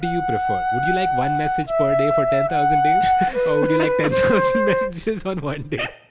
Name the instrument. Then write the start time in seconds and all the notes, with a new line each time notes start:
flute
0.00 F#5
1.66 E5
2.48 F#5
3.33 B4
4.10 C5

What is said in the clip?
do you prefer? Would you like one message per day for ten thousand days, or would you like ten thousand messages on one day?